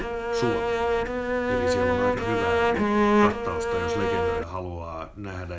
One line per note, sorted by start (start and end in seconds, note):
0.00 1.06 A#3
1.06 2.17 B3
2.18 2.73 A#3
2.78 3.30 G#3
3.30 4.41 A#3